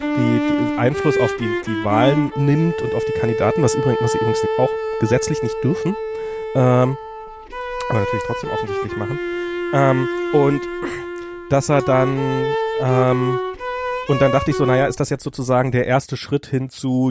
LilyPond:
\new Staff \with { instrumentName = "violin" } { \time 4/4 \tempo 4 = 128 d'2 g'4 f'8 e'8 | d'4 a'2.~ | a'1~ | a'1 |
b'2 a'8 g'8 f'4~ | f'1~ | f'4 fis'4 a'4. g'8 | fis'4 b'4 cis''4 fis'4 | }